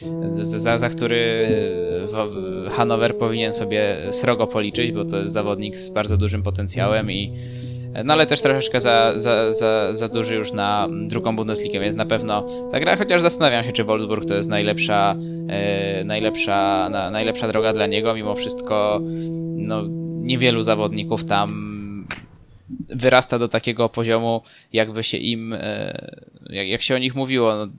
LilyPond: \new Staff \with { instrumentName = "tuba" } { \time 4/4 \tempo 4 = 89 e2 a4 gis8 fis8 | gis4 ais4 b4 e4 | fis4 fis,4 b,2 | b8 a8 gis4 a4 b4 |
e8 fis8 gis8 e8 b2~ | b4 e2. | e'8 dis'8 cis'8 b8 a4 b4 | e1 | }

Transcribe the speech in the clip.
za, za który Hanower powinien sobie srogo policzyć, bo to jest zawodnik z bardzo dużym potencjałem i no ale też troszeczkę za, za, za, za duży już na drugą Bundesligę, więc na pewno zagra, chociaż zastanawiam się, czy Wolfsburg to jest najlepsza, e, najlepsza, na, najlepsza droga dla niego, mimo wszystko no, niewielu zawodników tam wyrasta do takiego poziomu, jakby się im, e, jak, jak się o nich mówiło, no,